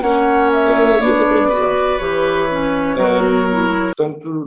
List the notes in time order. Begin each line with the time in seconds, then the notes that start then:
0.00 A#3 C#4 C#5 F#5
0.52 E5
1.00 B3 D4 D5
1.47 F#4 B4
1.98 E3 G4 C#5
2.50 C#4
2.97 F#3 F#4 A#4
3.51 E4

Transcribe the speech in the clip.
as, uh, e as aprendizagens. Um, portanto,